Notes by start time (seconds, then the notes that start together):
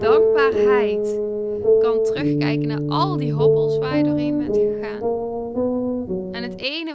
0.00 A3
0.52 G#3
1.63 A3
2.16 D3
3.37 A3
3.90 D4
4.47 G#3
5.01 A#3
5.55 B3
6.07 F#3